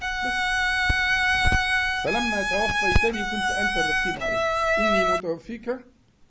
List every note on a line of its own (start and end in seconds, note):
0.00 2.06 F#5
2.06 3.10 G#5
3.13 4.16 F#5
4.20 5.20 E5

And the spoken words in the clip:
بس. فلما توفيتني كنت أنت الرقيب عليه. إني متوفيك